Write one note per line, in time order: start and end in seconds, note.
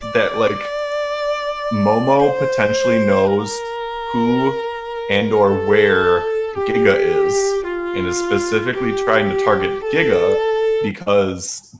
0.00 2.19 D5
2.20 3.27 C5
3.27 5.45 A#4
5.45 6.55 A4
6.55 7.64 G4
7.64 8.73 F4
8.74 9.81 G4
9.81 10.90 A4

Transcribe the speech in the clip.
that like Momo potentially knows who and or where Giga is and is specifically trying to target Giga because